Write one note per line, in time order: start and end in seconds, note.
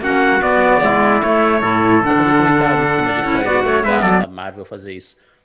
0.00 0.41 A#3
0.00 0.40 C#4
0.00 0.82 F#4
0.00 0.42 F#5
0.41 1.22 B3
0.41 0.81 B3
0.41 1.22 D5
0.81 1.22 G#3
0.81 1.60 E4
1.22 1.61 A3
1.22 1.62 A3
1.22 2.03 C#5
1.60 2.02 A2
1.60 2.01 E4
1.60 3.42 A4
2.03 3.04 D3
2.03 3.23 D4
2.03 3.83 F#5
3.04 3.24 D4
3.23 3.44 C#4
3.23 3.43 E4
3.44 3.64 B3
3.44 3.84 F#4
3.44 3.64 D5
3.64 3.83 A3
3.64 3.84 C#5
3.83 4.02 G#3
3.83 4.24 B3
3.83 4.02 B4
3.83 4.01 E5
4.01 4.23 F#3
4.01 4.22 A4
4.01 4.22 D5